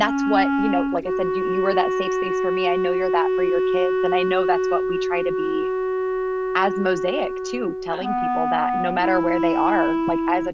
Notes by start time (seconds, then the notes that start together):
0.00 C#4
1.02 F#4
8.00 B3
8.99 E4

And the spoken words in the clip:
that's what, you know, like I said, you, you were that safe space for me. I know you're that for your kids. And I know that's what we try to be as Mosaic too, telling people that no matter where they are, like as a